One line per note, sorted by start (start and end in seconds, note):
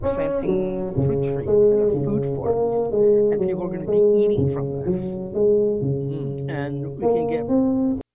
0.02 0.45 C#4
0.45 0.94 F#3
0.96 1.45 C#3
1.46 1.93 G#3
1.93 2.41 C#3
2.44 2.91 A#3
2.91 3.38 G#3
3.38 3.86 F#3
3.86 4.35 G#3
4.37 4.85 C#3
4.85 5.34 F#3
5.34 5.81 G#3
5.81 7.02 C#3
7.02 7.48 A#3
7.48 7.96 C4